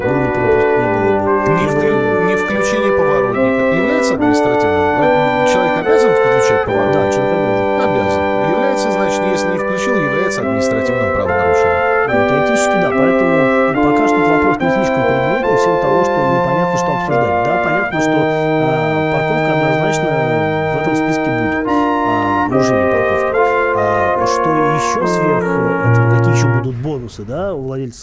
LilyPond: <<
  \new Staff \with { instrumentName = "trumpet" } { \time 4/4 \tempo 4 = 72 b'4. c''8 d''2 | e''4 fis''4 g''4 fis''4 | g''2.~ g''8 d''8~ | d''8 e''4 f''4 g''4 e''8~ |
e''8 f''4 g''4 a''4.~ | a''8 f''4 g''2~ g''8~ | g''2 ais''4 dis''4 | f''8 dis''8 cis''4 c''8 ais'4. | }
  \new Staff \with { instrumentName = "horn" } { \time 4/4 fis'4 g'4 a'4 b'4 | c''8 b'8 a'4 b'4 c''4 | b'1~ | b'8 c''2 d''4 c''8~ |
c''8 a'4 c''2~ c''8~ | c''8 d''4 ais'2~ ais'8~ | ais'2. c''4~ | c''4. ais'8 a'4 f'4 | }
  \new Staff \with { instrumentName = "trombone" } { \time 4/4 d'2. g'4~ | g'4 d'2 a'4 | d'2.~ d'8 g'8~ | g'4. a'4 g'4.~ |
g'8 f'4 e'4 f'4.~ | f'4. dis'2~ dis'8~ | dis'2 f'4 g'4 | f'2 dis'8 cis'4. | }
  \new Staff \with { instrumentName = "tuba" } { \time 4/4 b8 a8 g4. fis8 g4 | c'4 d'4 b4 a4 | g1~ | g8 c'8 b8 a4 b4 c'8~ |
c'8 d'4 c'8 ais8 a8 g8 f8~ | f8 ais4 dis2~ dis8~ | dis4 dis'4 d'4 c'8 ais8 | a4 ais4 f4 ais,4 | }
>>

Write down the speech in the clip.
Был ли пропуск, не было бы. Не, не, вклю... было ли... не включение поворотника. Является административным? Э, человек обязан включать поворотник? Да, человек обязан. Обязан. Является, значит, если не включил, является административным правонарушением. Теоретически, да. Поэтому пока что этот вопрос не слишком предметный в силу того, что непонятно, что обсуждать. Да, понятно, что а, парковка однозначно однозначно в этом списке будет а, нарушение парковки. А что еще сверх этого, какие еще будут бонусы да, у владельцев